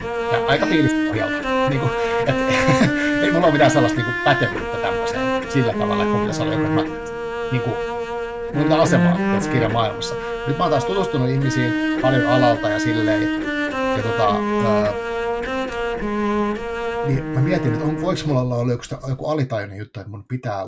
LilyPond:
\new Staff \with { instrumentName = "cello" } { \time 4/4 \tempo 4 = 105 ais4 dis'4 d'8 c'8 ais4 | c'4 d'4 dis'4 f'4 | ais4 c'8 ais8 gis4 dis4 | ais2. dis8 f8 |
g8 dis8 ais2. | dis'4 d'4 dis'4. d'8 | c'8 ais8 gis4 ais4 c'8 ais8 | gis4 ais4 dis2 | }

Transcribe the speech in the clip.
ja aika mm. fiilispohjalta. Niin kuin, et, ei mulla ole mitään sellaista niin kuin pätevyyttä tämmöiseen sillä tavalla, että mun pitäisi olla joku, että mä niin kuin, mulla ei mitään asemaa tietysti, kirjan maailmassa. Nyt mä oon taas tutustunut ihmisiin paljon alalta ja silleen, ja tota, öö, niin mä mietin, että on, voiko mulla olla joku, joku alitajuinen juttu, että mun pitää